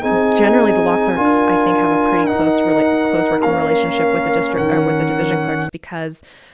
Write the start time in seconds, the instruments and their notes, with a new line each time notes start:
0.00 tuba C4, trombone D#4, horn G#4, trumpet G#5
1.16 tuba D4, trombone F4, horn A#4
2.26 trombone D#4, tuba D#4, trumpet F#5
3.42 tuba A#3, trombone C#4, trumpet F5
4.57 tuba D#3, trumpet F#5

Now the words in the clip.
generally the law clerks I think have a pretty close rela- close working relationship with the district or with the division clerks because